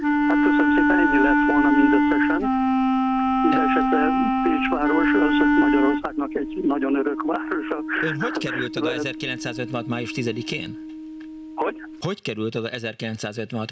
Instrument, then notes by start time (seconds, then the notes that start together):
clarinet
0.00 D4
2.39 C4
4.81 D4
5.99 D#4